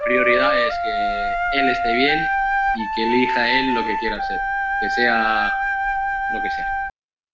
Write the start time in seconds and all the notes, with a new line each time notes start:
0.00 D5
0.69 F5
2.07 G5
2.77 A5
4.17 G5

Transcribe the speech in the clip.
prioridad es que él esté bien y que elija él lo que quiera hacer, que sea lo que sea.